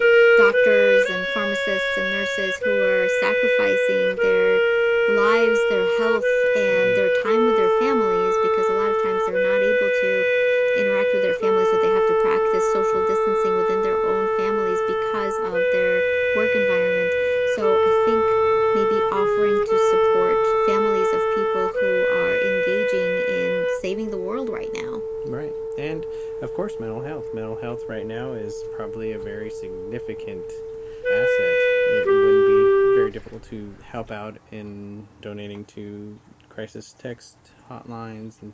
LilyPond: \new Staff \with { instrumentName = "clarinet" } { \time 4/4 \tempo 4 = 58 ais'8 b'8 cis''4. b'4. | ais'2 b'4 a'4~ | a'4 b'2 a'4~ | a'2. b'4~ |
b'4 a'4. gis'8 a'4~ | a'4 b'2 a'4~ | a'1~ | a'2 b'4 g'4 | }